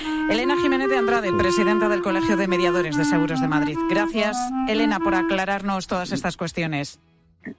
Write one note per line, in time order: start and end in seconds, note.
0.00 0.39 D#4
0.39 0.80 F4
0.80 1.21 G4
1.23 2.05 F4
2.05 2.45 E4
2.45 2.86 F4
2.88 3.29 D4
3.29 3.48 C4
3.48 3.69 D4
3.72 4.12 E4
4.12 4.29 A3
4.29 4.49 B3
4.49 4.69 C4
4.72 4.93 D4
4.96 5.37 E4